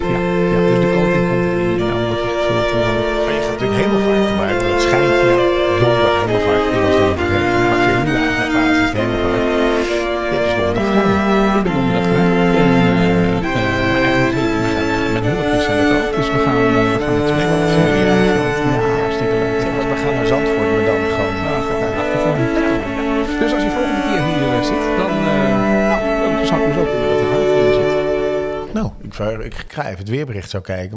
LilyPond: <<
  \new Staff \with { instrumentName = "violin" } { \time 4/4 \tempo 4 = 67 c''2 d''2 | dis''4 f''4 d''4 dis''4 | f''4 fis''8 f''8 dis''4 d''4 | e''4 f''2 g''4 |
a''4 fis''4 e''4 fis''4~ | fis''4 e''2.~ | e''2 fis''2 | e''2 d''2 | }
  \new Staff \with { instrumentName = "violin" } { \time 4/4 a'2 ais'2~ | ais'4 c''4. ais'8 gis'8 g'8 | f'4 dis'4 f'2 | g'4 a'2 c''4 |
a'1~ | a'1~ | a'2. b'4~ | b'4 a'2. | }
  \new Staff \with { instrumentName = "viola" } { \time 4/4 f'1 | g'4 f'2 dis'4 | ais2 c'4 ais4~ | ais4 c'2 e'4~ |
e'4 d'4 cis'4 d'4~ | d'4 cis'2.~ | cis'8 d'8 e'8 cis'8 d'2~ | d'4 cis'4 fis'2 | }
  \new Staff \with { instrumentName = "cello" } { \time 4/4 f2 ais4 a4 | g4 a4 ais4 c'4 | d'4 dis'4 a4 ais4 | g4 f2 c4 |
cis'4 d'4 a4 d8 e8 | fis8 d8 a2.~ | a8 b8 cis'8 a8 d'8 cis'8 b8 a8 | g4 a4 d2 | }
>>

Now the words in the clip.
Ja, ja, dus de coating komt erin en dan wordt die gevuld. En dan, Maar je gaat natuurlijk hemelvaart gebruiken, want het schijnt ja, donderdag hemelvaart. Ik was het helemaal vergeten. Nee, ja, maar 40 hemelvaart. dagen na Pasen is de hemelvaart. Je hebt dus donderdag vrij. Ik ben donderdag vrij. En eh, eh, Maar eigenlijk dus niet, want je mijn, gaat... eh, mijn hulpjes zijn dat ook. Dus we gaan, we gaan het zwembad familieuitje. coaten. Ja, hartstikke leuk. Zeg maar, we gaan naar Zandvoort, maar dan gewoon in de gewoon in achtertuin. de achtertuin. Lekker, Ja, man. ja. Dus als je volgende keer hier zit, dan, nou, dan zou het maar zo kunnen dat er water in zit. Nou, ik, ik ga even het weerbericht zo kijken...